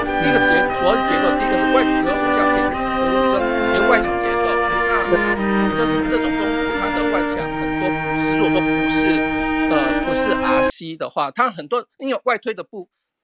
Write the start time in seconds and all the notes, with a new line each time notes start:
0.00 B3 D4 G4
0.07 G5
0.68 C4 D#5
1.06 D4
1.37 D#4 C5
2.04 B3 D4 D5
2.72 C4 D#5
3.36 A3 F4 F5
4.03 A#3 D5
4.71 F4 A#4
5.06 G#3
5.36 G3 D#4 D#5
5.71 D#3
6.02 A#3 F5
6.71 D4
7.38 D#3 D#4 G5
9.39 D#4
9.70 D4
10.03 C4 C5
10.39 G#5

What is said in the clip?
第一个结所谓的结构，第一个是外，比如我现在可以回问你说，比如外墙结构，那就是这种中古它的外墙很多不是，如果说不是 呃不是 RC 的话，它很多因为外推的部